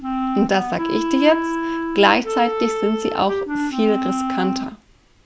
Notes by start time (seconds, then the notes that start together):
0.00 C4
0.50 B3
0.75 E4
2.22 A4
3.26 G4
3.46 D4
3.70 C4